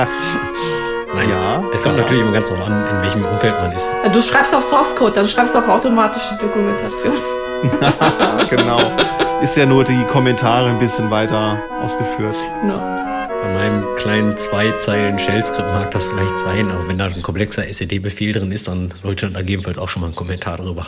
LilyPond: <<
  \new Staff \with { instrumentName = "flute" } { \time 4/4 \tempo 4 = 113 cis''2 dis''4 d''4~ | d''4 dis''4 f''4 fis''4 | dis''2 b'4 e''4~ | e''4 dis''2 b'4 |
e''8 fis''8 g''4 fis''2~ | fis''4 gis''4 fis''4 gis''4 | fis''4 e''4 dis''2 | f''2 cis''2 | }
  \new Staff \with { instrumentName = "oboe" } { \time 4/4 gis'4 ais'4 c''4 ais'4~ | ais'4 fis'4 b'4 cis''4 | b'2 fis'4 b'4 | cis''4 b'2 fis'4 |
b'1~ | b'1 | ais'8 c''8 cis''4 b'4 c''4 | b'8 ais'8 b'4 ais'2 | }
  \new Staff \with { instrumentName = "clarinet" } { \time 4/4 f'2 fis'4 f'4~ | f'4 dis'4 gis'4 fis'4~ | fis'2 dis'4 cis'8 b8 | fis'2. dis'4 |
e'2 dis'4. e'8 | fis'8 dis'8 e'4 dis'4 e'8 dis'8 | cis'4 fis'2 gis'4~ | gis'8 fis'8 gis'4 fis'2 | }
  \new Staff \with { instrumentName = "bassoon" } { \time 4/4 cis'4 ais4 a4 ais4~ | ais4 b4 ais8 gis8 ais4 | b4 b,4 dis4 gis4 | ais4 b4 b,4 a4 |
g8 fis8 e4 b4. cis'8 | dis'8 b8 e'8 dis'8 b4 e4 | fis8 gis8 ais4 b4 gis4 | cis'4 cis4 fis2 | }
>>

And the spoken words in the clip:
Nein. Ja, es kommt klar. natürlich immer ganz darauf an, in welchem Umfeld man ist. Du schreibst auch Source Code, dann schreibst du auch automatisch die Dokumentation. genau. Ist ja nur die Kommentare ein bisschen weiter ausgeführt. Genau. Bei meinem kleinen zwei Zeilen Shell-Skript mag das vielleicht sein, aber wenn da ein komplexer SED-Befehl drin ist, dann sollte da gegebenenfalls auch schon mal ein Kommentar drüber.